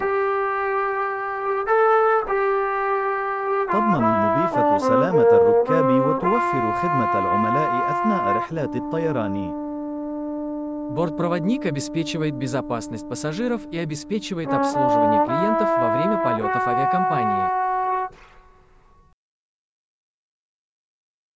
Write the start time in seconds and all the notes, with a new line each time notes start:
0.00 G4
1.66 A4
2.27 G4
3.68 F4
3.99 E4
4.53 D4
4.80 C4
5.08 A#3
5.64 C4
6.23 F4
8.49 D4
14.44 C#4
14.72 D4
15.27 E4
16.42 F#4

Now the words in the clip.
تضمن المضيفة سلامة الركاب وتوفر خدمة العملاء أثناء رحلات الطيران. Бортпроводник обеспечивает безопасность пассажиров и обеспечивает обслуживание клиентов во время полетов авиакомпании.